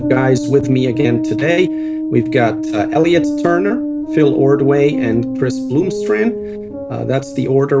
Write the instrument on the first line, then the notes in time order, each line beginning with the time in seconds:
tuba
0.00 D4
0.88 D#4
3.14 D4
4.03 D#4
4.90 C4
5.81 G#3
6.69 C#4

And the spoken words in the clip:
guys with me again today. We've got uh, Elliot Turner, Phil Ordway, and Chris Bloomstran. Uh, that's the order